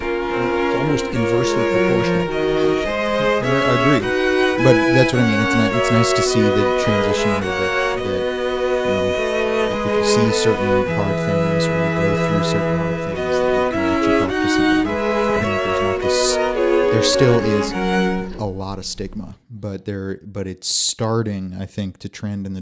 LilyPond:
<<
  \new Staff \with { instrumentName = "violin" } { \time 4/4 \tempo 4 = 105 ais'2 cis''2 | dis''2 e''4 fis''4 | gis''4 fis''4 e''4 dis''4~ | dis''8 e''8 fis''4 dis''2~ |
dis''2. e''4~ | e''2. dis''4 | e''4 fis''4 e''2 | dis''4 cis''2 fis''4 | }
  \new Staff \with { instrumentName = "violin" } { \time 4/4 f'2 ais'2~ | ais'4 c''4 cis''4 b'4~ | b'4 cis''2 b'4~ | b'4 cis''4 b'2~ |
b'1~ | b'1 | ais'8 gis'8 fis'4 b'4 cis''4 | b'8 ais'8 gis'4 fis'8 gis'8 ais'4 | }
  \new Staff \with { instrumentName = "viola" } { \time 4/4 cis'2 f'2 | fis'4 gis'2 fis'4 | e'4 cis'4 fis'2 | gis'4 fis'2.~ |
fis'4 gis'4 a'8 fis'8 gis'4~ | gis'2. fis'4 | e'4 dis'4 gis'4 fis'4~ | fis'4 f'8 dis'8 cis'2 | }
  \new Staff \with { instrumentName = "cello" } { \time 4/4 ais8 c'8 cis'8 c'8 ais8 gis8 fis8 f8 | dis4 gis4 cis'4 dis'4 | e'4 ais2 b4 | ais8 gis8 ais4 b2 |
a4 gis4 b4 e4~ | e2. b4 | cis'4 dis'4 gis4 ais4 | b2 ais8 gis8 fis4 | }
>>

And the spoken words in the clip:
Nope. It's almost inversely proportional, actually. Well, I- agreed, but that's what I mean. It's ni- it's nice to see the transition a little bit. That you know, if you see certain hard things or you go through certain hard things, that you can actually talk to somebody, Right. and that there's not this. There still is a lot of stigma, but there, but it's starting, I think, to trend in the